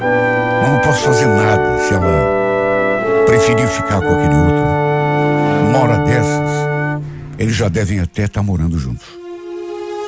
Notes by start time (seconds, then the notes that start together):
0.00 B3 D4 B4 G5
0.99 A3 F#4 F#5
2.00 G3 B4 E5
3.01 A3 C#4 A4
4.00 D3 D4 F#5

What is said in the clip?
Mas não posso fazer nada se ela preferiu ficar com aquele outro. Né? Hora dessas, eles já devem até estar tá morando juntos.